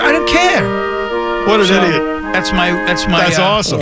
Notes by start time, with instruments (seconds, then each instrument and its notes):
0.00 bassoon A#3, clarinet F4, oboe A#4, flute D5
0.54 bassoon G3, clarinet G4, flute D#5
0.85 bassoon G#3
1.08 bassoon A#3, clarinet F4, flute D5
1.39 bassoon G#3
1.65 bassoon G3, clarinet D#4, flute D#5
1.92 bassoon D#3
2.21 bassoon G#3, oboe G#4, flute C5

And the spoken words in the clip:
I don't care. What an So, idiot. That's my. That's my. That's uh, awesome.